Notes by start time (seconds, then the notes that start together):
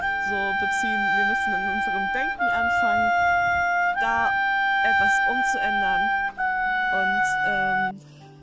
0.00 G5
2.37 F5
3.94 G5
6.37 F#5